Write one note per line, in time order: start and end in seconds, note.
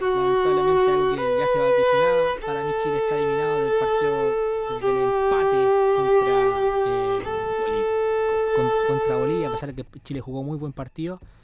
0.00 1.17 F#4
1.17 2.37 B4
2.42 4.81 A4
4.81 7.21 G4
7.24 9.61 A4